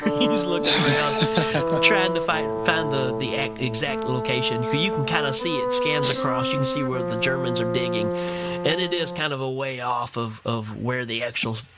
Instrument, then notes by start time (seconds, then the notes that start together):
bassoon
0.00 D3
0.78 A3
1.53 E3
2.28 A2
3.86 A3
5.38 B3
6.14 C4
6.91 F3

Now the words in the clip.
he's looking around, trying to find find the the exact location. You can kind of see it scans across. You can see where the Germans are digging, and it is kind of a way off of of where the actual